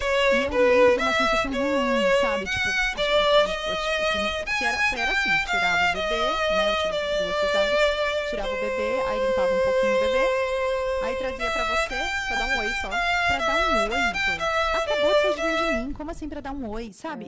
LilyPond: \new Staff \with { instrumentName = "violin" } { \time 4/4 \tempo 4 = 121 cis''4 b'4 e''4 cis''4~ | cis''4 fis''4 d''4 dis''4~ | dis''4 gis''4 g''4 f''4 | dis''2 d''2~ |
d''4 c''2.~ | c''2. e''4 | g''2 f''4 e''4 | f''8 g''8 e''4 d''4 e''4 | }